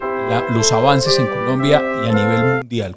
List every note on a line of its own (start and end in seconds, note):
0.00 0.26 C4
0.00 1.05 E4
0.00 0.52 G4
0.00 1.04 C5
0.26 0.53 B3
0.53 1.03 A3
0.53 0.79 A4
0.79 1.29 C5
1.03 1.56 G3
1.03 2.09 G4
1.03 1.57 D5
1.29 1.55 B4
1.56 2.08 C4
1.56 2.61 C5
1.56 2.11 E5
2.09 2.36 B3
2.09 2.61 A4
2.09 2.62 F5
2.40 2.62 A3